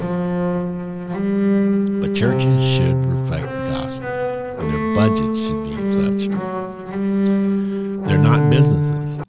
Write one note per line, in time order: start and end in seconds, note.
0.00 1.13 F3
1.13 2.27 G3
2.27 3.42 C3
3.45 4.01 C4
4.01 4.58 B3
4.62 5.76 A3
5.76 6.34 G3
6.35 6.91 F#3
6.91 8.05 G3
8.05 9.20 D3